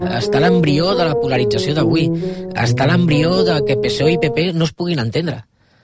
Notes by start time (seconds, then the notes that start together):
0.00 F#3
0.21 G#3
0.43 A#3
0.65 F#3
0.90 B3
1.10 A#3
1.34 G#3
1.52 F#3
1.77 E3
2.20 F#3
2.65 B2
3.10 B3
3.34 A3
3.53 G#3
4.00 A#3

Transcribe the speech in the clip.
està l'embrió de la polarització d'avui. Està l'embrió de que PSOE i PP no es puguin entendre.